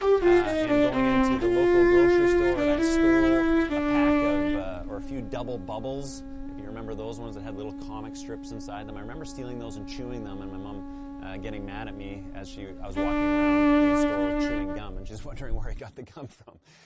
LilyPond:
\new Staff \with { instrumentName = "viola" } { \time 4/4 \tempo 4 = 130 g'8 f'8 dis'8 d'8 c'4 f'4~ | f'4. d'8 e'2 | d'2 cis'2~ | cis'1~ |
cis'1~ | cis'1~ | cis'1 | d'1 | }